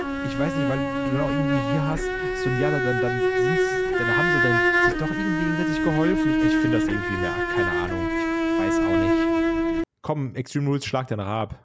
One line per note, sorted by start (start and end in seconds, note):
0.00 1.97 C#4
1.97 3.93 F#4
3.93 4.91 F4
4.92 6.89 D#4
6.90 7.88 F4
7.88 9.84 E4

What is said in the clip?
Ich weiß nicht, weil du dann auch irgendwie hier hast, so ein Jahr, dann, dann sind sie, dann haben sie dann sich doch irgendwie gegenseitig geholfen. Ich, ich finde das irgendwie mehr, ach, keine Ahnung. Ich weiß auch nicht. Komm, Extreme Rules, schlag den Rab.